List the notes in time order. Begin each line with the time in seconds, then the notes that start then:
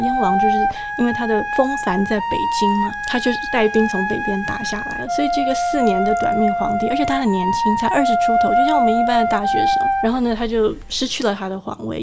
0.00 G5
0.73 G#5
2.17 A#5
2.88 G#5
5.05 F5
7.24 A#5
7.95 F5
9.38 G5